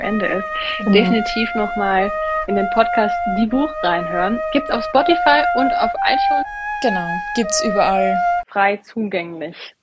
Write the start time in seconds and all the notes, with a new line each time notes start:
0.01 D#5
0.96 F5
1.96 D#5
2.47 F5
3.48 D#5
4.94 F5
5.95 G5
6.43 G#5
7.41 D#5
7.93 F5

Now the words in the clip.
Ende ist, mhm. definitiv nochmal in den Podcast Die Buch reinhören. Gibt's auf Spotify und auf iTunes. Genau, gibt's überall. Frei zugänglich.